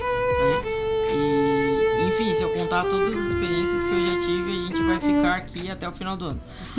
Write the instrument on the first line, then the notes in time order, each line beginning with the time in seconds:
violin
0.00 B4
0.63 A4
2.81 G4
3.14 F4
4.72 E4
5.00 D4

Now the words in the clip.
Né? E, enfim, se eu contar todas as experiências que eu já tive, a gente vai ficar aqui até o final do ano.